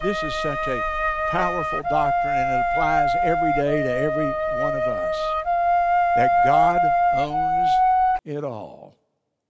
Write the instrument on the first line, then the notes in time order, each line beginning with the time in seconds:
flute
0.00 D#5
1.83 F5
3.65 D#5
5.44 F5
7.27 F#5